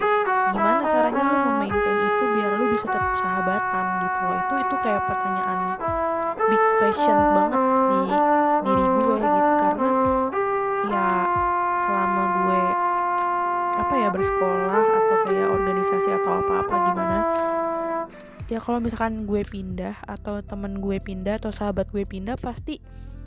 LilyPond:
\new Staff \with { instrumentName = "trombone" } { \time 4/4 \tempo 4 = 106 gis'8 fis'8 e'8 dis'8 cis'4 gis'4~ | gis'4 fis'2.~ | fis'2~ fis'16 e'4 a'8.~ | a'16 d'4 c'4 d'4 c'8.~ |
c'16 d'4 c'4 g'4 f'8.~ | f'1~ | f'4 g'4 a'4 g'4~ | g'4. f'8 e'2 | }